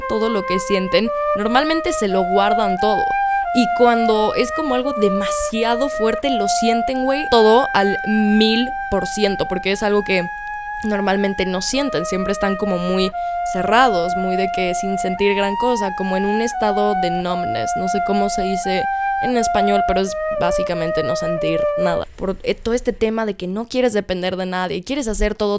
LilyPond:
\new Staff \with { instrumentName = "flute" } { \time 4/4 \tempo 4 = 87 c''4. d''8 dis''4 f''4 | g''4 f''4 dis''4 d''4 | dis''4 f''4 g''2~ | g''2 gis''2~ |
gis''4 dis''2 f''4~ | f''2 ais''4 gis''4 | fis''4 f''2 g''4 | f''4 dis''8 d''8 dis''4 d''4 | }